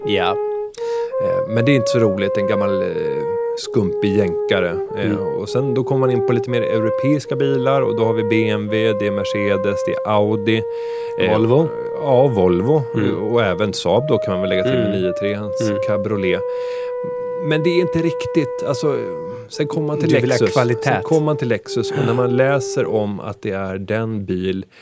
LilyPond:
\new Staff \with { instrumentName = "horn" } { \time 4/4 \tempo 4 = 83 gis'4 ais'8 c''8 cis''4 c''4 | ais'4 gis'4. g'16 a'16 ais'8 gis'8 | g'4 c''4 ais'2 | c''2 ais'2~ |
ais'2.~ ais'16 dis''8.~ | dis''8. d''8 c''4 b'4.~ b'16~ | b'2. a'4~ | a'2 g'2 | }